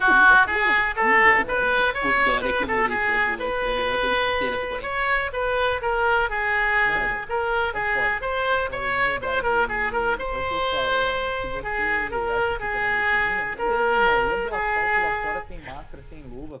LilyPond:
\new Staff \with { instrumentName = "oboe" } { \time 4/4 \tempo 4 = 124 fis'4 gis'4 a'4 b'4 | cis''4 b'8 a'8 gis'4 b'4~ | b'2 cis''4 b'4 | ais'4 gis'2 ais'4 |
gis'4 c''4 cis''4 c''8 ais'8 | gis'8 ais'8 c''2. | gis'4 ais'4 gis'2 | ais'2 gis'2 | }